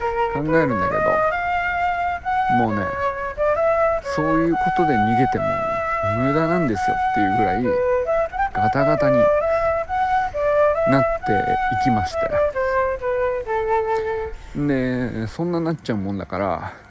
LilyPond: \new Staff \with { instrumentName = "flute" } { \time 4/4 \tempo 4 = 134 ais'4 b'8 cis''8 dis''4 f''4~ | f''4 fis''4 cis''4. d''8 | e''4 cis''4 fis''2 | e''2. fis''4~ |
fis''4 b'4 e''8 fis''16 g''16 fis''8 e''8 | d''4 e''4 fis''4 d''4 | e''4 fis''2 e''8 d''8 | c''4 b'4 a'2 | }